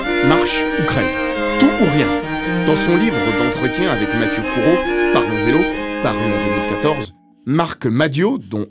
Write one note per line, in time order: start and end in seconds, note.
0.00 0.47 D4
0.00 0.44 F5
0.06 0.50 F4
0.06 0.92 A#4
0.47 0.69 D#4
0.47 1.78 D#4
0.47 1.33 G5
0.69 0.91 D4
0.92 1.12 C4
0.92 1.80 C5
1.12 1.34 A#3
1.33 1.78 G#3
1.33 2.21 F5
1.78 2.22 A#3
1.78 2.22 D4
1.78 4.42 A#4
2.22 2.44 D#3
2.22 3.09 D#4
2.22 3.10 G5
2.46 2.67 F3
2.67 2.86 G3
2.86 3.07 D#3
3.10 3.54 A#3
3.10 3.54 D4
3.10 3.54 F5
3.54 3.98 D#4
3.54 4.83 D#4
3.54 4.42 G5
4.00 4.42 D4
4.42 4.85 C4
4.42 4.86 C5
4.42 5.30 G#5
4.83 5.25 D4
4.83 5.27 F4
4.83 5.74 A#4
5.25 5.69 D#4
5.25 7.05 D#4
5.25 5.72 G5
5.72 7.05 G#3
5.72 7.05 C5
5.72 7.04 G#5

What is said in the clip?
Marche ou crève. Tout ou rien. Dans son livre d'entretien avec Mathieu Courreau, Parlons vélo, paru en 2014, Marc Madio, dont